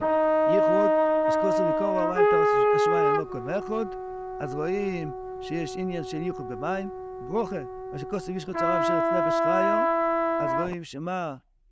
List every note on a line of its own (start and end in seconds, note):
0.00 2.15 D#4
2.15 3.22 G#4
3.22 8.53 F#4
8.53 10.68 E4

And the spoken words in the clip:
ייחוד, ושכוסו ויקורו המים תרס השמיים מוקו מאחוד, אז רואים שיש עניין של ייחוד במים. ברוכה, מה שכוסו וישחוץ הרב שרץ נפש חיו, אז רואים שמה